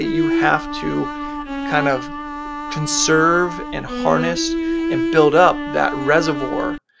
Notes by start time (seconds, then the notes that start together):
0.03 E4
0.50 D4
1.46 C#4
1.93 D4
3.87 B3
4.34 E4
5.33 D4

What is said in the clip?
you have to kind of conserve and harness and build up that reservoir